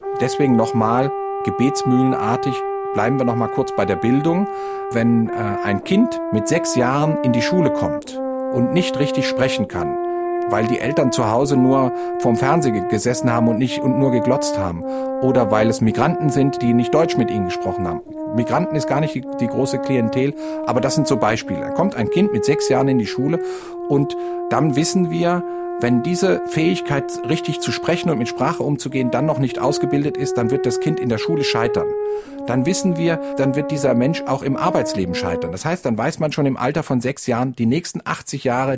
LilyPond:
\new Staff \with { instrumentName = "horn" } { \time 4/4 \tempo 4 = 54 g'1~ | g'8. f'8 e'4 d'4 c'8.~ | c'8. f'4 e'8 f'4. dis'16~ | dis'16 d'4 c'4 f'4.~ f'16~ |
f'16 dis'4 cis'4 dis'4 cis'8 gis'16~ | gis'8. fis'8 f'2~ f'8.~ | f'2 dis'8 f'8 fis'4 | gis'4 cis'2 dis'8 b8 | }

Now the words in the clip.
Deswegen nochmal, gebetsmühlenartig. Bleiben wir noch mal kurz bei der Bildung. Wenn äh, ein Kind mit sechs Jahren in die Schule kommt und nicht richtig sprechen kann, weil die Eltern zu Hause nur vorm Fernseher gesessen haben und nicht und nur geglotzt haben oder weil es Migranten sind, die nicht Deutsch mit ihnen gesprochen haben. Migranten ist gar nicht die, die große Klientel, aber das sind so Beispiele. Da kommt ein Kind mit sechs Jahren in die Schule und dann wissen wir, wenn diese Fähigkeit, richtig zu sprechen und mit Sprache umzugehen, dann noch nicht ausgebildet ist, dann wird das Kind in der Schule scheitern. Dann wissen wir, dann wird dieser Mensch auch im Arbeitsleben scheitern. Das heißt, dann weiß man schon im Alter von sechs Jahren, die nächsten 80 Jahre